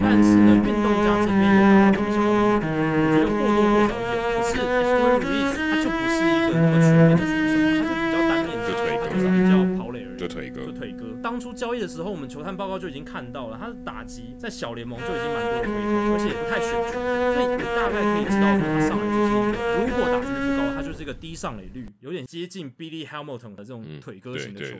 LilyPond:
\new Staff \with { instrumentName = "cello" } { \time 4/4 \tempo 4 = 92 gis,4 gis4 g4 gis4 | dis4 gis4 ais4 b4 | cis'8 dis'8 e'4 e4 dis'4 | e'4 ais4 fis4 b4~ |
b1~ | b2. ais4 | gis4 ais4 b4 ais8 gis8 | g8 dis8 gis4 ais8 b8 cis'4 | }